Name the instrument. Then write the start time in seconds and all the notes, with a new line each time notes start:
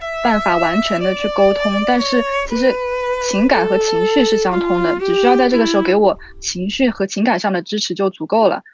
violin
0.00 E5
1.00 D5
1.97 C#5
2.49 B4
3.52 A4
4.51 F4
4.99 G4
5.52 E4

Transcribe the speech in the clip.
办法完全的去沟通，但是其实。情感和情绪是相通的，只需要在这个时候给我情绪和情感上的支持就足够了。